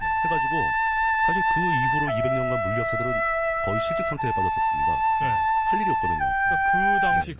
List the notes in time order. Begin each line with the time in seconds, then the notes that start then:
0.00 A5
2.07 E5
4.17 A5
6.19 G5